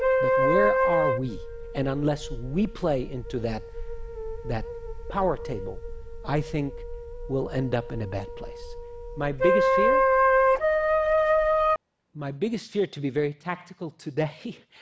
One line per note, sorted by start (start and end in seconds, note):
0.00 1.18 C5
1.18 9.40 A#4
9.40 10.58 C5
10.59 11.76 D#5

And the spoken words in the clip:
But where are we? And unless we play into that, that power table, I think we'll end up in a bad place. My biggest fear? My biggest fear, to be very tactical today,